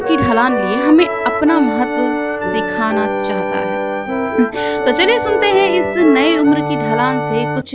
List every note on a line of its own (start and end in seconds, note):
0.00 0.49 A#3
0.00 0.95 F#4
0.00 0.49 C#5
0.00 0.47 C#5
0.47 0.97 B3
0.47 0.96 B4
0.47 0.94 D5
0.96 1.44 C#4
0.96 1.43 E4
0.96 2.87 A4
0.96 1.45 E5
1.44 2.39 D4
1.44 4.07 D4
1.44 2.40 F#5
2.40 2.89 F#3
2.40 2.88 A5
2.88 4.06 G3
2.88 4.07 B4
2.88 4.54 G5
4.06 4.30 C4
4.06 4.53 E4
4.06 4.29 A#4
4.29 4.53 A3
4.29 5.00 A4
4.53 5.95 D4
4.53 4.77 D4
4.53 5.49 F#5
4.78 5.01 C#4
5.01 5.25 B3
5.01 5.97 B4
5.25 5.49 A3
5.49 5.99 G3
5.49 6.43 E5
5.96 6.44 A3
5.96 6.44 C#4
5.96 7.62 A4
6.43 7.62 D3
6.43 7.62 D4
6.43 7.62 F#5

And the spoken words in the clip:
की ढलान लिए हमें अपना महत्व सिखाना चाहता है। तो चलिए सुनते हैं इस नई उम्र की ढलान से कुछ